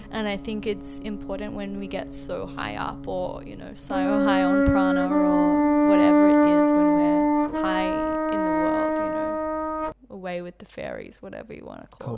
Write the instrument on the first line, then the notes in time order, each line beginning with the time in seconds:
bassoon
0.00 C#3
3.88 C#4
5.08 D4
7.52 D#4